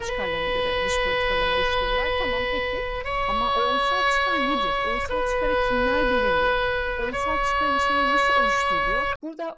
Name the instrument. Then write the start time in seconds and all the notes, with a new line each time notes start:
oboe
0.00 B4
3.04 C#5
5.09 B4
7.12 C#5